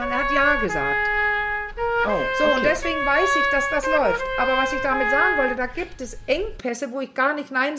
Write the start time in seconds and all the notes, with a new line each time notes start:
0.00 C#5
0.68 G#4
1.77 A#4
2.07 C5
2.81 C#5
3.82 C5
4.02 A#4
4.18 C5
4.90 G#4